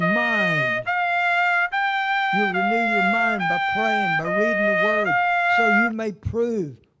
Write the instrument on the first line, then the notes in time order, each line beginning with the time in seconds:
trumpet
0.00 D#5
0.86 F5
1.71 G5
2.54 F5
3.39 G5
4.24 D#5
5.05 F5